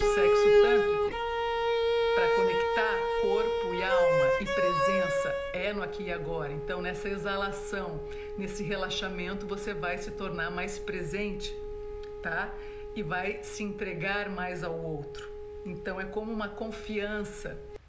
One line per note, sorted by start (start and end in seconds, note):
0.00 1.09 G#4
1.11 3.87 A#4
3.87 4.42 C5
4.45 5.56 C#5
5.56 17.76 G#4